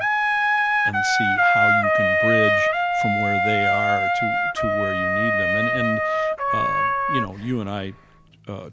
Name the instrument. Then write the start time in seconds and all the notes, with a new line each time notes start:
trumpet
0.00 G#5
0.93 F#5
1.37 F5
1.83 D#5
2.72 F5
4.55 D#5
6.38 C#5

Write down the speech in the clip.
and see how you can bridge from where they are to to where you need them. And and uh, you know, you and I uh,